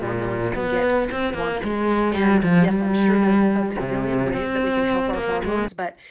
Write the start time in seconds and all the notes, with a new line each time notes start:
0.00 A#2
0.55 B3
1.11 C4
1.33 A#3
1.63 G#3
2.14 G3
2.42 F3
2.68 G3
3.80 C3
4.33 C4
5.14 A#3
5.44 G#3